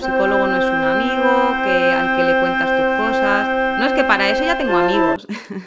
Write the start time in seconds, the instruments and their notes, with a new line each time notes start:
0.00 bassoon C4, saxophone E4, clarinet C5, flute G5
4.65 saxophone F4, bassoon F4, flute A5
4.91 saxophone E4, bassoon E4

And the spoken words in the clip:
psicólogo no es un amigo que, al que le cuentas tus cosas. No es que para eso ya tengo amigos.